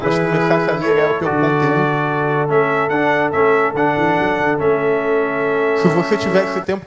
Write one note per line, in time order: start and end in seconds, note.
0.00 0.83 E3
0.00 1.24 E4
0.00 0.82 G#4
0.00 0.80 B4
0.80 1.25 A3
0.80 6.64 A4
0.80 1.22 C#5
1.24 2.49 D3
1.24 2.48 F#4
1.24 2.49 D5
2.48 2.89 A3
2.48 2.90 C#4
2.48 2.89 E5
2.89 3.31 D4
2.89 3.33 D4
2.89 3.30 F#5
3.32 3.73 A3
3.32 3.75 C#4
3.32 3.73 E5
3.73 3.94 D3
3.73 4.58 D4
3.73 4.59 F#5
3.97 4.18 E3
4.19 4.39 F#3
4.39 4.59 D3
4.58 6.27 A3
4.58 6.64 C#4
4.58 6.64 E5
6.27 6.64 F#3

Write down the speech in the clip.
mas começasse a ler ela pelo conteúdo. Se você tivesse tempo